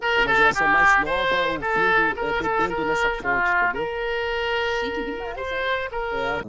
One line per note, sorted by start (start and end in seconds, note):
0.01 0.26 A#4
0.26 0.53 A4
0.54 1.05 G4
1.05 1.59 C5
1.61 2.14 A4
2.16 2.42 A#4
2.42 2.69 A4
2.69 3.22 A#4
3.23 3.74 F4
3.74 5.34 A#4
5.36 5.89 C5
5.91 6.43 A#4